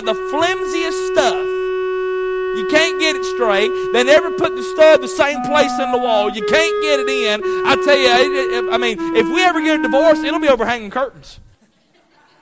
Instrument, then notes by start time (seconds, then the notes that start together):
clarinet
0.00 F#4
5.30 B3
6.37 G#4
7.39 F#4
8.94 E4
9.48 D#4